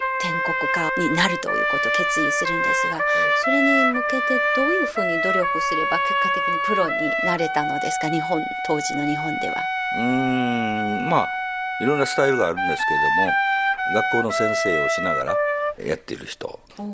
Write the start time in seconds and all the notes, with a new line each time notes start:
0.00 C5
1.46 D5
2.45 C5
2.98 D5
3.43 E5
3.93 D5
4.95 E5
5.42 C#5
6.87 E5
7.38 F#5
12.55 G5
12.78 A5
13.27 G5
13.77 F#5
14.29 E5
15.26 D5